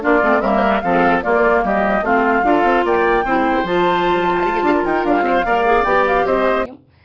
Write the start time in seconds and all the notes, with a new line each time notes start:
0.00 A#3 D4 F4 D5
0.21 A3 C4
0.41 G3 A#3 A#4 E5
0.81 F3 C4 A4 F5
1.21 A#3 F4 D5
1.64 G3 G4 D#5
2.01 A3 C4 F4 F5
2.43 D4 F4 A4
2.63 C4
2.84 A#3 D5 G5
3.24 C4 E4 C5
3.63 F3 F4 A5
4.45 F4
4.63 D4 F5
4.73 A#4
4.85 D#4 G5
5.04 D4 F5
5.21 C4 C5
5.45 A#3 A#4 D5
5.65 G#4
5.84 B3 G4 G5
6.06 F5
6.26 C4 C5 D#5